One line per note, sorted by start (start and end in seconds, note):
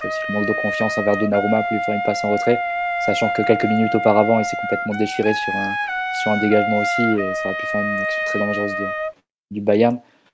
0.00 1.30 D#5
1.33 4.91 F5
4.91 5.23 F#5
5.23 5.88 G#5
5.88 6.50 F#5
6.50 7.16 F5
7.17 9.12 D#5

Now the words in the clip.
Il y a aussi le manque de confiance envers Donnarumma pour lui faire une passe en retrait sachant que quelques minutes auparavant, il s'est complètement déchiré sur un, dégagement aussi, et ça aurait pu faire une action très dangereuse du Bayern.